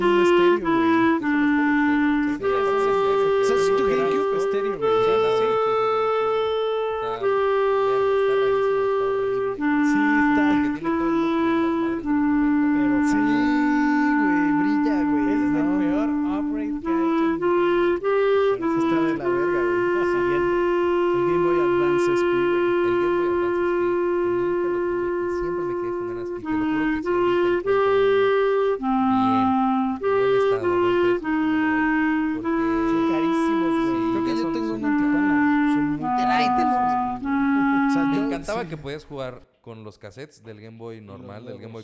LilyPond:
\new Staff \with { instrumentName = "clarinet" } { \time 4/4 \tempo 4 = 50 f'8 e'8 d'4 g'2 | a'2 g'2 | d'4 e'4 d'2~ | d'2 e'8 f'8 g'8 e'8 |
f'1~ | f'2 dis'8 f'8 g'4 | c'4 g'8 f'8 dis'4 e'4~ | e'4 d'4 b4 cis'4 | }